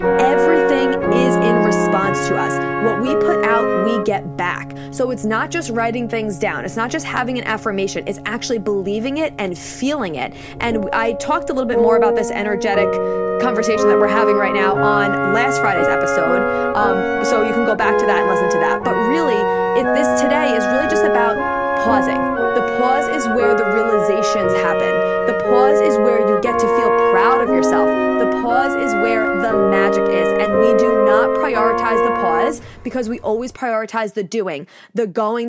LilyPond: <<
  \new Staff \with { instrumentName = "trumpet" } { \time 4/4 \tempo 4 = 59 fis'4 cis''2 dis''4 | f''1~ | f''1~ | f''8 dis''2 f''4.~ |
f''8 fis''4 gis''4 ais''4 gis''8~ | gis''2 fis''4 f''8 dis''8~ | dis''2 cis''4 dis''4 | f''4 dis''2 cis''4 | }
  \new Staff \with { instrumentName = "horn" } { \time 4/4 cis'4. dis'8 f'4 gis'4~ | gis'1~ | gis'2.~ gis'8 ais'8~ | ais'4. gis'2 cis''8~ |
cis''4. b'4 ais'4 dis''8~ | dis''4 cis''2.~ | cis''4 c''4 ais'4 gis'8 fis'8 | f'4 ais'4 c''4 ais'4 | }
  \new Staff \with { instrumentName = "trombone" } { \time 4/4 ais4 gis4 cis'4. c'8 | cis'1~ | cis'1~ | cis'4. c'4 cis'4 gis'8~ |
gis'8 cis'4 f'4 fis'4.~ | fis'4 f'4 fis'4 gis'4 | ais'4 gis'4 f'4 dis'4 | cis'2 c'4 f'4 | }
  \new Staff \with { instrumentName = "tuba" } { \time 4/4 fis4 f4 cis4 gis4 | cis1~ | cis2~ cis8 cis'4 ais8~ | ais8 fis4 gis4 cis4 cis'8 |
b8 ais4 gis4 fis4 b8~ | b8 gis8 cis'8 c'8 ais4 gis4 | fis4 gis4 ais4 c'4 | cis'4 g4 a4 ais4 | }
>>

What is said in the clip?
everything is in response to us. What we put out, we get back. So it's not just writing things down. It's not just having an affirmation. It's actually believing it and feeling it. And I talked a little bit more about this energetic conversation that we're having right now on last Friday's episode. Um, so you can go back to that and listen to that. But really, if this today is really just about pausing. The pause is where the realizations happen. The pause is where you get to feel proud of yourself. The pause is where the magic is. And we do not prioritize the pause because we always prioritize the doing, the going,